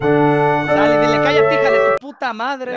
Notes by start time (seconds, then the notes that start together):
0.00 D3 D4 A4 F#5
0.66 D4 A4 D5
1.32 A3 C#5 E5
1.67 G4